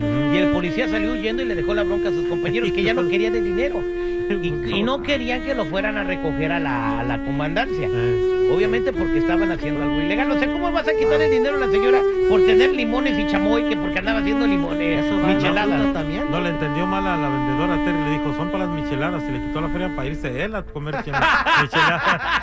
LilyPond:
\new Staff \with { instrumentName = "viola" } { \time 4/4 \tempo 4 = 94 d'4 dis'4 f'2~ | f'1 | dis'4 cis'2. | fis'2 e'4 d'4~ |
d'4 a'4 g'4 fis'4 | d'2 cis'4 d'4~ | d'8 cis'8 d'2.~ | d'1 | }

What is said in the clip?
Y el policía salió huyendo y le dejó la bronca a sus compañeros que ya no querían el dinero. Y, y no querían que lo fueran a recoger a la, a la comandancia. Eh, Obviamente porque estaban haciendo algo ilegal. O sea, ¿cómo vas a quitar Wow. el dinero a la señora por tener limones y chamoy que porque andaba haciendo limones, Eso va en la fruta micheladas? también. No le entendió mal a la vendedora Terry, le dijo, son para las micheladas y le quitó la feria para irse él a comer micheladas.